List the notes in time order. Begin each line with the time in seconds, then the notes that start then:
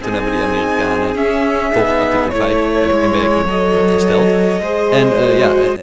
0.00 C4 D#4 G#4 G#5
1.15 C#4 E5
1.72 B3 D#4
2.29 A3 E4 C#5
2.91 G#3
3.45 F#3 A4 D#5
4.60 G#3 G#4 C5
5.19 F#4